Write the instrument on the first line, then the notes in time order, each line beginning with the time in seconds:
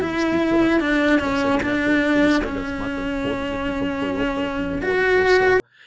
cello
0.00 E4
0.80 D4
1.19 C#4
1.62 D4
2.43 C#4
4.81 F#4